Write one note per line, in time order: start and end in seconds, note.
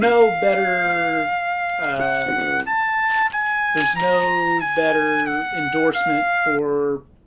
0.00 1.98 F5
1.98 2.64 F#5
2.65 3.31 A5
3.31 3.95 G#5
3.95 4.60 A#5
4.60 5.26 G#5
5.26 5.92 F#5
5.93 6.59 F5